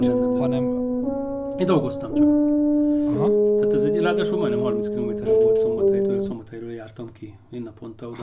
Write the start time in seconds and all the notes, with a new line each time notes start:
0.00 B3
1.02 C#4
2.11 D4
3.12 G#3
5.24 A3
5.77 G3